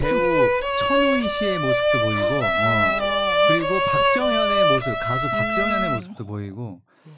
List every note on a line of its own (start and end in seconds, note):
0.02 0.61 B4
0.61 1.21 C#5
1.21 2.41 D5
2.41 2.99 E5
2.99 3.59 D5
3.61 4.20 C#5
4.20 4.80 D5
4.80 6.00 E5